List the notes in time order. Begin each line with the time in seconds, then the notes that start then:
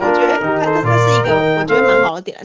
0.00 A#3 D4 F4 A#4
0.41 D#3 D#4 G4
0.64 A4 C5
0.83 A#2 F4 A#4 D5
1.24 D#3 D#4 G5
1.67 A3 C4 C5 F5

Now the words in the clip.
我觉得它它它是一个我觉得蛮好的点。